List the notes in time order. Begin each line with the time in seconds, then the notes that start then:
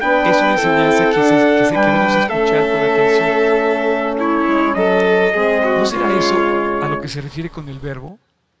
0.00 B3 D4 B4 G5
0.55 E4 A4
0.62 C4
1.12 D4 F#5
1.72 G3 B4 G5
2.28 A3 C#4 A4 E5
4.18 E4 C#5
4.47 G#3
4.74 F#3 A4 D#5
5.33 G#3 C4 G#4
5.64 F#4
5.89 C#3 G#3 F4 C#5